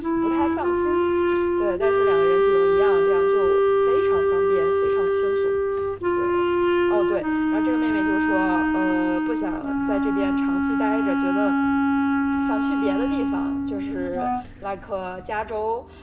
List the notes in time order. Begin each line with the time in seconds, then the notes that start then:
0.00 E4
0.60 F4
1.78 G4
6.00 F4
7.19 D#4
9.61 C#4
14.11 B3